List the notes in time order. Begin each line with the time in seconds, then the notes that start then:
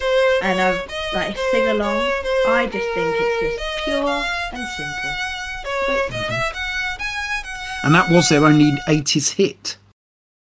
0.00 C5
0.41 C#5
0.89 D#5
1.35 C5
1.83 C#5
2.23 C5
2.71 A#4
3.57 D#5
4.06 F5
4.55 F#5
5.64 C#5
6.11 D#5
6.30 E5
6.53 F#5
6.98 G#5
7.43 F#5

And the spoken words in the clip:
and I like sing along. I just think it's just pure and simple. It's a great song. Uh-huh. And that was their only 80s hit.